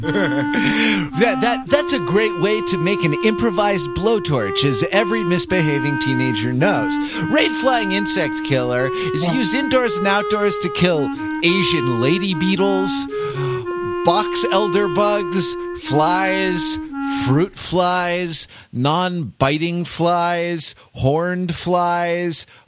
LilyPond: \new Staff \with { instrumentName = "clarinet" } { \time 4/4 \tempo 4 = 110 d'2 c'4 f'4~ | f'1 | g'4 f'4 dis'2 | d'4 dis'2. |
fis'4 dis'4 gis'2 | cis'8 dis'8 f'4. dis'8 cis'4 | gis'8 fis'8 f'2.~ | f'4 dis'2 cis'4 | }